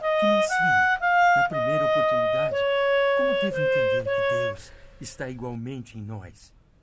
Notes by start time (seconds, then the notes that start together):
0.00 D#5
0.48 F#5
0.99 F5
1.50 D#5
2.51 C#5
3.51 C5
4.05 C#5